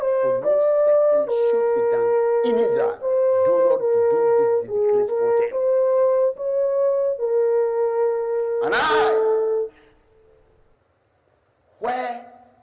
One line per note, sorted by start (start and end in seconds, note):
0.00 0.42 C5
0.43 1.27 D5
1.27 2.96 A#4
3.01 3.80 C5
3.80 4.64 A#4
4.67 5.08 G#4
5.08 5.50 A#4
5.51 6.35 C5
6.36 7.18 C#5
7.18 8.87 A#4
8.87 9.71 A4